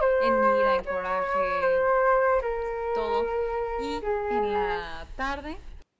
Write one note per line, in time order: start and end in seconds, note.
0.00 0.80 C5
0.85 1.61 C#5
1.61 2.41 C5
2.41 4.01 A#4
4.01 4.81 G#4